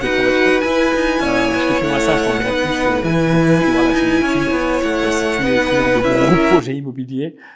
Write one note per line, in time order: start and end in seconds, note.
0.00 0.62 D#4
0.00 0.63 F#4
0.00 1.22 B4
0.00 0.60 F#5
0.60 2.43 E4
0.60 0.94 E4
0.60 1.80 G#5
0.94 1.19 D#4
1.19 1.49 C#4
1.19 2.42 C#5
1.53 1.81 B3
1.81 2.41 A3
1.81 3.03 F#5
2.42 3.02 B3
2.42 3.02 D#4
2.42 4.23 B4
3.02 3.61 E3
3.02 5.41 E4
3.02 4.82 G#5
3.61 3.91 E4
3.92 4.21 D#4
4.21 4.51 C#4
4.21 5.44 C#5
4.51 4.81 B3
4.82 5.41 A3
4.82 6.02 F#5
5.41 6.01 B3
5.41 6.01 D#4
5.41 6.30 B4
6.01 6.59 C#4
6.01 6.59 E4
6.01 6.59 E5
6.30 6.59 A#4